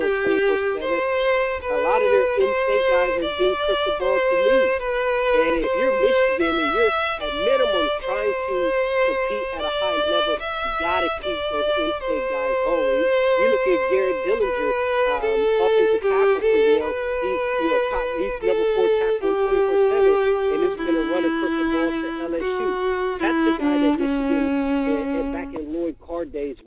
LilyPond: \new Staff \with { instrumentName = "violin" } { \time 4/4 \tempo 4 = 75 g'4 c''4 b'4 c''4 | d''4 c''4 b'4 c''4 | e''4 d''4 c''2 | d''4 e''4 d''4 c''4~ |
c''2 b'4 a'4 | g'8 a'8 b'2 a'4 | g'2 e'2 | fis'4 e'8 d'8 cis'2 | }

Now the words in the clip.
on 24/7, a lot of their in-state guys are being crystal ball to leave. And if you're Michigan and you're at minimum trying to compete at a high level, you got to keep those in-state guys home. And you look at Garrett Dellinger, um, offensive tackle for them. He's you know top. He's number four tackle in 24/7, and it's been a run of crystal balls to LSU. That's the guy that Michigan and, and back in Lloyd Carr days